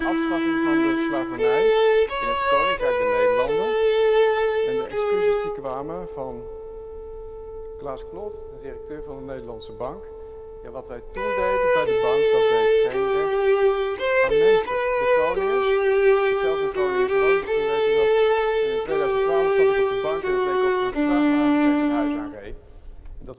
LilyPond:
\new Staff \with { instrumentName = "violin" } { \time 4/4 \tempo 4 = 86 e'2 a'4 cis''4 | b'4 a'2 gis'4 | a'1~ | a'1 |
b'4 a'4. g'4. | c''8 a'8 b'4 g'2 | fis'8 g'8 a'2 g'4~ | g'4 fis'4 d'2 | }